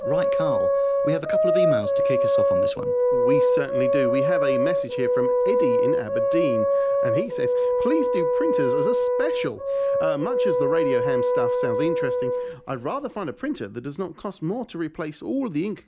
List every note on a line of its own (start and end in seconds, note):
0.00 1.21 C#5
1.23 1.82 D#5
1.82 2.73 C#5
2.75 3.65 B4
3.65 4.86 C#5
4.88 6.05 B4
6.05 7.26 C#5
7.28 9.55 B4
9.57 10.17 C#5
10.18 12.60 B4